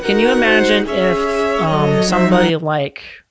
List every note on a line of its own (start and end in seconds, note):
0.00 0.86 D#4
0.00 0.84 F#4
0.00 0.42 A#4
0.00 0.83 F#5
0.42 0.84 C5
0.84 1.69 C#4
0.84 1.67 G#4
0.84 2.09 C#5
0.84 1.66 E5
1.66 2.50 F#3
1.66 2.08 A4
1.66 2.08 D#5
2.08 2.50 D#4
2.08 2.30 C5
2.08 2.32 E5
2.31 2.50 A#4
2.31 2.50 F#5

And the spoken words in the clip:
Can you imagine if um, somebody like